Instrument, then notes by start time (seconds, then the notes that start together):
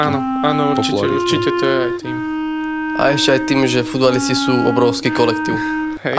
clarinet
0.00 C4
0.99 F4
2.01 D#4
4.02 C#4
5.00 D#4